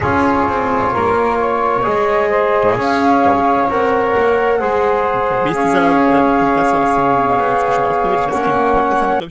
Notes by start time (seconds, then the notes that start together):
0.00 C#4 F4 G#4 C#5
0.48 C4
0.92 A#3 A#4
1.39 C#5
1.83 G#3 G#4 D#5
2.29 C5
2.75 C#4 C#5 F5
3.68 C4 A#4 F#5
4.17 A#3
4.58 G#3 G#4 C5
5.53 C#4 C#5 F5
7.37 B3
8.29 A#3 C#4 F#5